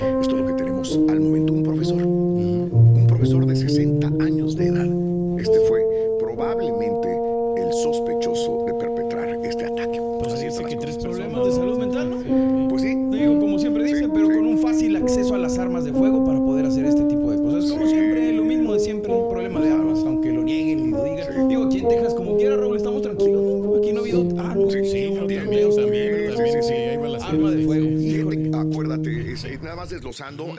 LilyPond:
\new Staff \with { instrumentName = "tuba" } { \time 4/4 \tempo 4 = 66 c'4 dis4 f4 ais,8 c8 | d8 dis8 f4 a4 ais4~ | ais1~ | ais8 b4 c'4 d'4 dis'8~ |
dis'8 b4 c'4 d'4 dis'8~ | dis'8 gis8 ais8 dis'4. cis'8 c'8 | ais8 gis4 g8 gis8 f8 g4 | gis4 ais4 dis2 | }